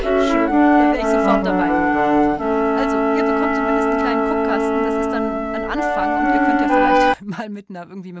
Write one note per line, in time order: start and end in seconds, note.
0.00 0.50 C#4
0.00 0.26 F#4
0.00 6.67 A4
0.00 0.46 E5
0.26 0.49 E4
0.46 0.97 D4
0.46 0.98 D4
0.46 0.93 F#5
0.95 1.22 A3
0.95 1.45 C#4
0.95 1.43 E5
1.22 1.41 G3
1.41 1.64 F#3
1.41 2.36 D4
1.41 2.38 F#5
1.65 1.88 E3
1.93 2.38 D3
2.36 5.71 A3
2.36 5.69 C#4
2.36 5.71 E5
5.72 6.19 D4
5.72 7.14 D4
5.72 6.68 F#5
6.22 6.68 C#4
6.68 7.14 B3
6.68 7.14 B4
6.68 7.14 G5